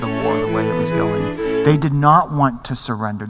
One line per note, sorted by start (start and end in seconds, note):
0.00 0.46 A3
0.00 0.25 C#4
0.00 0.89 A4
0.00 0.45 C#5
0.25 0.47 D4
0.46 1.38 E3
0.46 0.68 E4
0.46 1.35 B4
0.68 0.91 B3
0.89 1.15 E4
0.89 1.34 G#4
1.17 1.40 D4
1.35 1.84 A2
1.35 1.81 E4
1.35 1.81 A4
1.42 1.87 C#4